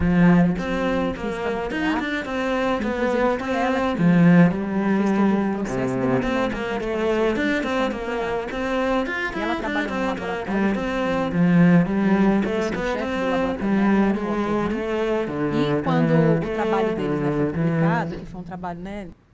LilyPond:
\new Staff \with { instrumentName = "cello" } { \time 4/4 \tempo 4 = 106 f4 c'4 ais4 dis'8 d'8 | c'4 b4 c'4 f4 | g2 c4 c'8 ais8 | a4 d'8 c'8 ais4 c'4 |
f'8 e'8 d'8 c'8 ais8 g8 c'4 | f4 g4 a8 b8 c'4 | g4 gis4 a4 d4 | e4 a4 d4 e4 | }